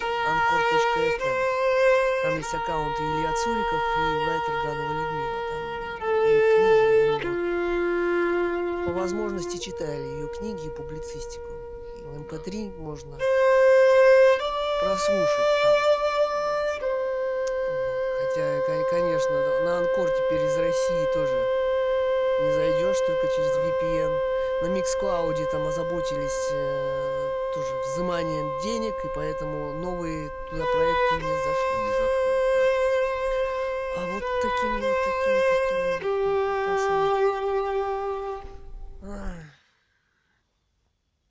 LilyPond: \new Staff \with { instrumentName = "violin" } { \time 4/4 \tempo 4 = 50 ais'4 c''4 ais'2~ | ais'4 a'4 f'2 | ais'2. c''4 | d''2 c''2~ |
c''1~ | c''1~ | c''4. b'8 c''2~ | c''8 b'8 c''4 g'2 | }